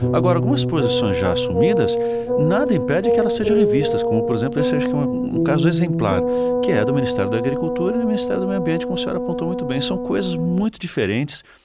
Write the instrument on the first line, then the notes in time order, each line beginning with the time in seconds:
tuba
0.00 B2
0.78 B3
1.54 A#3
2.26 B3
3.02 A#3
3.43 G#3
3.80 A#3
4.56 B3
5.32 E3
6.08 B3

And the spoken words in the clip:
Agora, algumas posições já assumidas, nada impede que elas sejam revistas, como, por exemplo, esse acho que é um, um caso exemplar, que é do Ministério da Agricultura e do Ministério do Meio Ambiente, como a senhora apontou muito bem. São coisas muito diferentes,